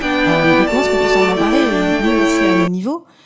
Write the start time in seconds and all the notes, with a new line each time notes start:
0.00 B3 D4 D5 G5
0.37 E4
0.67 A3 F#4 A5
1.36 E4 G5
1.69 D4
2.02 E4 C#5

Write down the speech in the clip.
mais comment est-ce qu'on peut s'en emparer, nous aussi à nos niveaux,